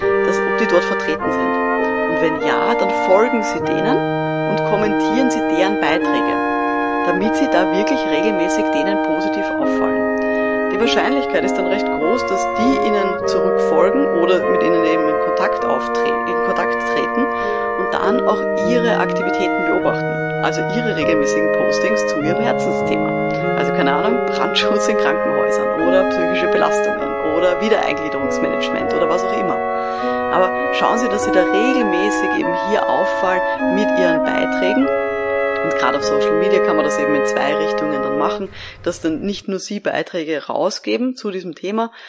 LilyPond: <<
  \new Staff \with { instrumentName = "trumpet" } { \time 4/4 \tempo 4 = 50 d''4 dis''4 f''4 g''4~ | g''4 gis''4 g''2 | dis''4 f''2 dis''4~ | dis''4 d''2 dis''4 |
f''8 fis''4 dis''4 f''4.~ | f''8 dis''4 gis''4 e''4.~ | e''4 dis''4 fis''8 gis''8 a''4 | gis''8 fis''8 e''4 dis''2 | }
  \new Staff \with { instrumentName = "horn" } { \time 4/4 ais'4 a'4 ais'2~ | ais'1 | gis'2 cis''2 | c''4 ais'2.~ |
ais'4. c''4 cis''4.~ | cis''8 c''4 dis''4 cis''4.~ | cis''4 b'2 cis''4 | dis''4 cis''4 c''2 | }
  \new Staff \with { instrumentName = "trombone" } { \time 4/4 g'4 f'8 dis'8 d'4 dis'4~ | dis'4 f'4 dis'2~ | dis'4 cis'8 dis'8 f'4 ais4 | f'2. dis'4~ |
dis'2~ dis'8 gis4 gis'8~ | gis'1 | fis'2. e'4 | dis'4 gis'2. | }
  \new Staff \with { instrumentName = "tuba" } { \time 4/4 g4 c'4 ais4 dis4 | dis'4 d'4 dis'2 | c'4 cis'8 c'8 ais8 gis8 g4 | a4 ais4. gis8 g8 f8 |
dis'8 dis4 gis4 cis8 dis8 f8 | g8 gis4 c'8 gis8 cis'4 b8 | ais4 b8 cis'8 dis'4 cis'4 | c'4 cis'4 gis2 | }
>>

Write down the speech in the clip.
dass, ob die dort vertreten sind. Und wenn ja, dann folgen Sie denen und kommentieren Sie deren Beiträge, damit Sie da wirklich regelmäßig denen positiv auffallen. Die Wahrscheinlichkeit ist dann recht groß, dass die ihnen zurückfolgen oder mit ihnen eben in Kontakt, in Kontakt treten und dann auch ihre Aktivitäten beobachten. Also ihre regelmäßigen Postings zu ihrem Herzensthema. Also keine Ahnung, Brandschutz in Krankenhäusern oder psychische Belastungen oder Wiedereingliederungsmanagement oder was auch immer. Aber schauen Sie, dass Sie da regelmäßig eben hier auffallen mit Ihren Beiträgen Und gerade auf Social Media kann man das eben in zwei Richtungen dann machen, dass dann nicht nur Sie Beiträge rausgeben zu diesem Thema,